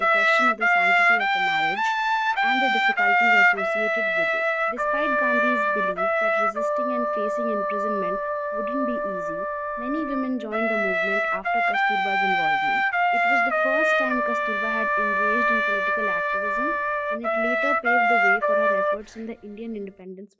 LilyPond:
\new Staff \with { instrumentName = "trumpet" } { \time 4/4 \tempo 4 = 101 e''4 f''4 g''4 a''4 | g''4 f''4 e''2 | d''2 e''4 d''4~ | d''1~ |
d''4.~ d''16 e''4. f''8 g''16~ | g''4.~ g''16 f''4 dis''4 d''16~ | d''1~ | d''4 e''4 f''4 d''4 | }